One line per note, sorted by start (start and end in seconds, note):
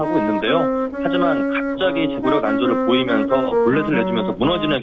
0.00 0.43 D#4
0.45 0.89 C4
0.91 1.77 C#4
1.77 2.20 C#3
2.22 2.42 D#4
2.42 2.62 C#4
2.62 3.05 C4
3.05 3.26 C#4
3.28 3.50 C4
3.50 3.70 A#3
3.70 3.91 G#3
3.91 4.35 F#3
4.40 4.76 G#3